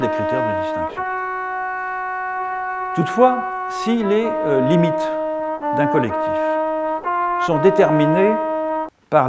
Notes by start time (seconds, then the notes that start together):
0.00 D#4
0.96 F#4
3.99 E4
4.23 D#4
5.60 D4
6.08 D#4
7.04 F4
7.51 D#4